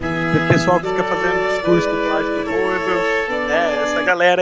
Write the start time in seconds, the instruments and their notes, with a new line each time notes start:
0.00 tuba E3, viola B3, oboe G#4, violin E5
0.81 tuba F#3, viola F#4, oboe A4, violin D5
1.62 tuba G#3, viola E4, oboe B4
2.45 tuba A3, oboe A4, violin C#5
3.27 tuba B3, viola D4, violin D5
3.68 oboe G#4